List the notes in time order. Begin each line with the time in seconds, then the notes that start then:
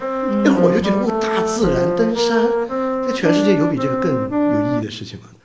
0.00 C4
0.54 F3
0.82 G3
1.06 A3
1.60 F3
2.14 A#3
2.67 C4
3.21 D4
3.76 C4
4.29 D4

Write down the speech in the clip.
那会儿我就觉得，哇，大自然登山，这全世界有比这个更有意义的事情吗？